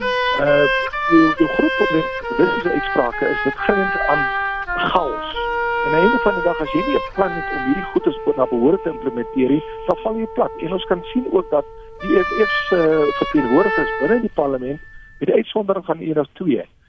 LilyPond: \new Staff \with { instrumentName = "oboe" } { \time 4/4 \tempo 4 = 135 b'4 c''4 d''4 c''4~ | c''4 ais'4 g'4 gis'4 | g'2~ g'8 f'8 dis'4 | ais'2. c''4 |
g'2 a'2~ | a'1~ | a'2. d''4~ | d''4 cis''4 a'2 | }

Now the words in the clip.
Uh jou jou groot probleem met dese uitsprake is dit grens aan chaos En aan die einde van die dag as jy nie 'n plan het om hierdie goedes na behoort te implementeer nie, dan val jy plat. En ons kan sien ook dat die EFF se uh, verteenwoordigers binne die parlement met die uitsondering van een of twee,